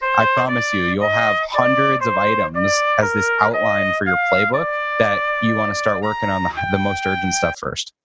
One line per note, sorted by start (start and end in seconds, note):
0.01 0.48 C5
0.48 0.98 D5
0.99 1.49 D#5
1.53 2.00 D5
2.00 2.50 C5
2.54 3.01 D5
3.01 3.52 A#4
3.52 4.03 D#5
4.05 4.53 F5
4.53 6.02 D5
6.02 6.52 A#5
6.55 7.54 G5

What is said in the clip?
I promise you, you'll have hundreds of items as this outline for your playbook that you want to start working on the, the most urgent stuff first.